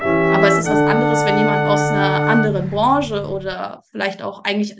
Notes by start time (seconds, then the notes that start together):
0.00 E3 C#4 G4 E5
0.62 D3 D4 A4 F#5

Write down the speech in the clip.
Aber es ist was anderes, wenn jemand aus einer anderen Branche oder vielleicht auch eigentlich